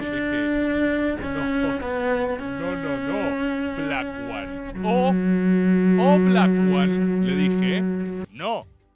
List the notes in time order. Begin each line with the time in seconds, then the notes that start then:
0.00 D4
1.22 C#4
1.80 B3
2.39 C#4
4.74 F#3